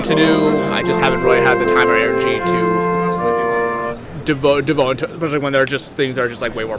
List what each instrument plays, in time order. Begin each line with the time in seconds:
0.00 trombone G3, tuba A#3, horn E4
0.08 trumpet C5
0.81 tuba F3, trombone A3, horn F4
1.20 tuba G3, trombone A#3
1.61 tuba A3, trombone C4
2.01 horn G4
2.37 tuba F3, trombone F4, horn A4
3.18 tuba A#3, horn A#4, trumpet D5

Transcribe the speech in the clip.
to do. I just haven't really had the time or energy to devote devote to, especially when there are just things that are just like way more